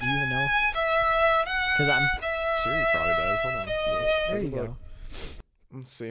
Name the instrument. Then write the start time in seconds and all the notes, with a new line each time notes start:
violin
0.00 G#5
0.74 E5
1.45 F#5
2.21 E5
3.66 D#5